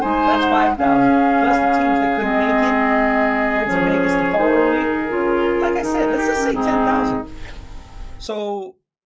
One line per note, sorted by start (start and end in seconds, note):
0.00 0.76 G#3
0.00 0.73 D#4
0.00 0.72 C5
0.00 0.37 G#5
0.39 0.75 F#5
0.77 2.20 C#4
0.77 1.47 C#4
0.77 6.15 G#4
0.77 2.21 F5
1.47 2.19 C#3
2.20 3.65 G#3
2.20 3.64 C4
2.20 3.66 D#5
3.64 4.38 F3
3.64 4.36 C#4
3.64 4.38 C#5
4.37 5.10 D#3
4.37 5.08 D#4
4.37 4.73 C5
4.73 6.53 A#4
5.08 5.81 C#3
5.08 5.80 F4
5.80 6.52 D#3
5.80 6.34 D#4
6.15 6.52 G4
6.36 6.52 C#4
6.52 7.25 G#2
6.52 7.24 C4
6.52 7.27 D#4
6.52 7.25 G#4